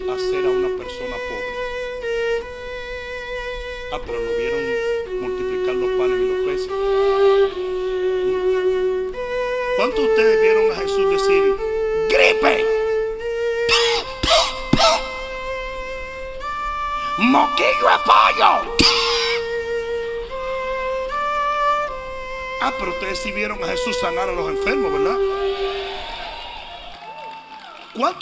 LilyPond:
\new Staff \with { instrumentName = "viola" } { \time 4/4 \tempo 4 = 74 fis'4 b'4. ais'8 b'4~ | b'4 ais'4~ ais'16 fis'4.~ fis'16~ | fis'16 g'4 fis'2 b'8.~ | b'16 a'4 g'4 a'4.~ a'16~ |
a'16 ais'4 c''2~ c''8.~ | c''16 d''2~ d''8. ais'4~ | ais'4 c''4 d''4 c''4~ | c''4 b'4 g'2 | }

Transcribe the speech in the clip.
hacer a una persona pobre? Ah, pero lo vieron multiplicar los panes y los peces. Mm. ¿Cuántos de ustedes vieron a Jesús decir, gripe? Moquillo de pollo. Ah, pero ustedes sí vieron a Jesús sanar a los enfermos, ¿verdad? ¿Cuántos